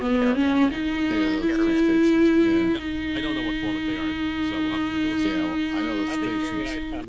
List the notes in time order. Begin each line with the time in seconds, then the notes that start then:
0.00 B3
0.34 C#4
0.70 D#4
1.41 E4
2.78 D#4